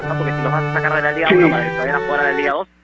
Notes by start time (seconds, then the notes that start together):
0.00 D3 A4 D5 F#5
1.25 E3 G4 C#5 G5
1.59 B4
1.87 F#3 F#4 A4 A5